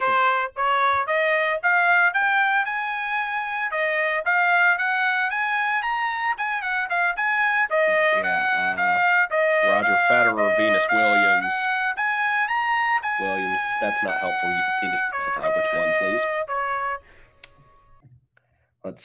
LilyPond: \new Staff \with { instrumentName = "trumpet" } { \time 4/4 \tempo 4 = 113 c''4 cis''4 dis''4 f''4 | g''4 gis''2 dis''4 | f''4 fis''4 gis''4 ais''4 | gis''8 fis''8 f''8 gis''4 dis''4 fis''8~ |
fis''8 f''4 dis''4 f''4 dis''8~ | dis''8 f''4 fis''4 gis''4 ais''8~ | ais''8 gis''2 fis''4.~ | fis''8 cis''8 dis''2 cis''4 | }